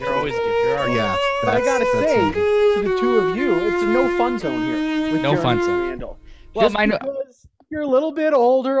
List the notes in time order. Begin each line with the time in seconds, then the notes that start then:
0.00 B4
0.29 A#4
0.77 C#5
1.55 B4
2.06 A#4
2.33 G#4
2.85 F#4
3.37 F4
4.41 D#4
5.45 F4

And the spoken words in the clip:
You're always a gift. You're yeah. But I gotta say me. to the two of you, it's a no fun zone here with no Jeremy fun zone. Randall. Well, Just my because you're a little bit older.